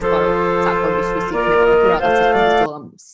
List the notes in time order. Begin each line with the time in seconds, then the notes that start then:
0.00 F3 F4 A4 C5
1.31 A#3 A#4 D5
1.65 D#5
1.99 A3 C5 F5
2.33 D5